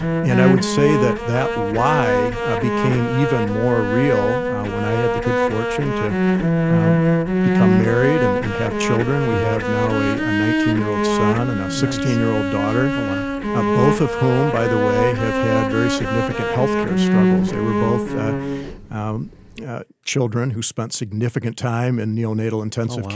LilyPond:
\new Staff \with { instrumentName = "cello" } { \time 4/4 \tempo 4 = 103 e8 fis8 gis4 ais4 b4 | ais8 gis8 ais4 b2 | ais4 b8 ais8 gis8 fis8 e4~ | e8 fis4 b4 ais8 gis8 ais8~ |
ais8 b8 cis'8 dis'4 gis4 cis'8~ | cis'2. gis4 | ais4 b4 c'4 cis'8 c'8 | ais8 gis8 fis4 gis4 cis4 | }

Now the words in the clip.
And I would say that that why uh, became even more real uh, when I had the good fortune to um, become married and, and have children. We mm-hmm. have now a 19 year old son and a 16 year old daughter. Oh, wow. Uh, both of whom, by the way, have had very significant health care struggles. They were mm-hmm. both uh, um, uh, children who spent significant time in neonatal intensive oh, wow.